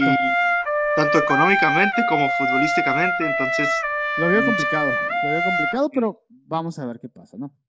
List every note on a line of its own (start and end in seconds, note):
0.00 0.64 F5
0.65 1.29 D5
1.29 1.93 G5
1.93 3.20 F5
3.20 3.82 E5
3.82 5.09 D5
5.09 5.73 F5